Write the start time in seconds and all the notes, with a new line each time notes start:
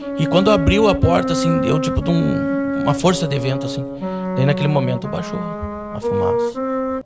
0.00 C#4
1.00 C4
1.99 C#4
3.01 C#3
4.00 F#3
5.02 G#3
6.01 A#3
6.53 C4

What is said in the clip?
E quando abriu a porta, assim, deu tipo de um- uma força de vento, assim. Daí, naquele momento, baixou a fumaça.